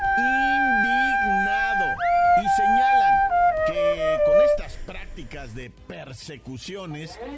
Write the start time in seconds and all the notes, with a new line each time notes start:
0.00 G5
1.98 F5
2.43 G5
3.29 F5
3.51 D#5
3.74 D5
3.96 D#5
4.17 D5